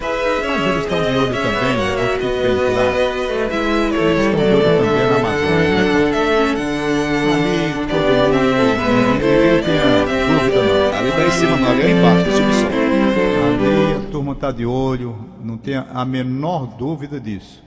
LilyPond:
<<
  \new Staff \with { instrumentName = "violin" } { \time 4/4 \tempo 4 = 137 e''2 dis''4 e''4 | fis''8 e''8 dis''2. | e''4 cis''4 d''4 e''4 | fis''2 e''4 fis''4~ |
fis''2 d''4 e''4~ | e''4 c''4 d''4 e''4 | d''4 e''2 d''4~ | d''4 c''2 b'4 | }
  \new Staff \with { instrumentName = "violin" } { \time 4/4 b'4 cis''4 dis''4 cis''4~ | cis''4 b'2.~ | b'4 a'2.~ | a'1~ |
a'2 g'4. a'8 | b'4 a'4 g'2~ | g'4. f'8 g'8 e'8 a'4 | g'8 f'8 e'4 a'4 g'4 | }
  \new Staff \with { instrumentName = "viola" } { \time 4/4 gis'1 | fis'1 | e'2 a2 | d'2~ d'8 cis'8 d'4~ |
d'2. c'4 | b4 e'4 d'4 c'4 | g4 c'2. | b4 c'4 d'2 | }
  \new Staff \with { instrumentName = "cello" } { \time 4/4 e'8 dis'8 cis'4 c'4 cis'8 b8 | ais4 b2~ b8 a8 | gis4 a8 g8 fis8 e8 d8 cis8 | d8 e8 fis8 d8 a4 d4~ |
d2 b4 c'4 | gis4 a4 b4 c'4 | b4 c'4 c4 f4 | g4 a8 g8 fis8 d8 g4 | }
>>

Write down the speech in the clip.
Rapaz, eles estão de olho também, é bom que fique bem claro. Eles estão de olho também na Amazônia, né, Paulo? Ali todo mundo, é... ninguém tenha dúvida não. Ali dá em cima não, ali é embaixo, no subsolo. Ali a turma está de olho, não tem a menor dúvida disso.